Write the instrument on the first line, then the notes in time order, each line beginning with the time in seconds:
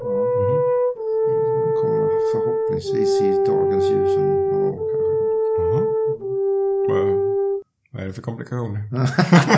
horn
0.00 B4
0.96 A4
2.83 G4
4.76 A4
6.19 G4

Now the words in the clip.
Ja. Mhm. Den kommer förhoppningsvis i dagens ljus om några år kanske. Jaha. Vad, vad är det för komplikationer?